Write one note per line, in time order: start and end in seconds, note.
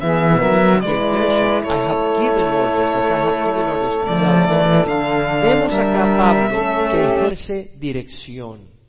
0.00 0.42 E3
0.00 0.81 B3
0.00 0.38 G#4
0.00 0.80 E5
0.38 0.82 F#3
0.38 0.78 A#4
0.80 1.63 G#3
0.80 4.05 E4
0.80 1.62 B4
0.80 1.61 D5
1.62 4.07 A3
1.62 5.68 A4
1.62 4.05 C#5
4.05 4.48 F3
4.05 4.84 A3
4.05 4.86 D5
4.48 4.86 E3
4.84 5.68 D3
4.84 6.46 D4
4.84 5.68 F5
5.70 6.49 G3
5.70 6.50 A#4
5.70 7.31 E5
6.49 7.31 A3
6.49 7.31 C#4
6.49 6.90 A4
6.90 7.30 G4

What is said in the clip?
La New King James Version, I have given orders, as I have given orders, como he dado órdenes. Vemos acá Pablo que ejerce dirección.